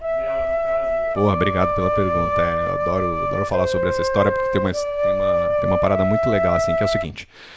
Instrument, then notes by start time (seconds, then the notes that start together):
flute
0.00 E5
1.15 D5
3.52 C5
4.72 D5
5.87 E5